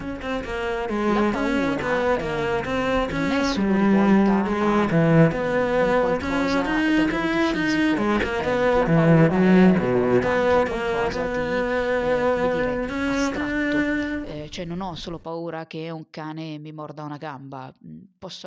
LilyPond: \new Staff \with { instrumentName = "cello" } { \time 4/4 \tempo 4 = 135 cis'8 c'8 ais4 gis4 cis'4 | b4 ais4 c'4 cis'4 | g2 gis4 e4 | b2 cis'4 dis'4 |
e'4 dis'4 gis8 ais8 b4 | e4 fis4 b,4 b4 | ais4 b2.~ | b4 cis'4 d'2 | }